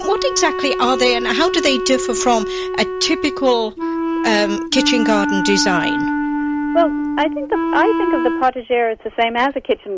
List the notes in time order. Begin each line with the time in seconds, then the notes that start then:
0.00 F#4
3.77 E4
4.69 D4
7.50 E4